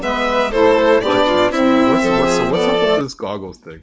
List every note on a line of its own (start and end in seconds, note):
0.00 0.53 G#3
0.00 0.50 B3
0.00 0.51 B4
0.00 0.51 E5
0.51 1.02 A3
0.51 1.02 E4
0.51 1.01 A4
0.51 1.00 C5
1.00 1.50 B3
1.00 1.53 D4
1.00 1.27 G4
1.00 1.50 D5
1.27 1.51 F4
1.50 2.00 C4
1.50 2.53 C4
1.50 2.02 E4
1.50 2.52 E5
2.02 3.01 F3
2.02 2.24 A4
2.24 2.49 G#4
2.52 2.78 B3
2.52 3.01 A4
2.52 3.01 D5
2.79 3.01 A3